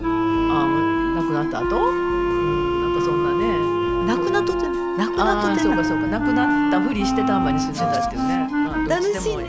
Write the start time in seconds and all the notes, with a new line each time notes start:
0.00 E4
1.56 F4
5.41 D#4
6.16 D4
6.97 C4
7.74 A#3
8.13 C4
8.49 D4
8.70 D#4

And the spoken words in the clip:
あ亡くなった後？うんなんかそんなね亡くなっとって亡くなっとってそうかそうか。亡くなったふりして丹波に住んでたっていうねまあどっちでもいい。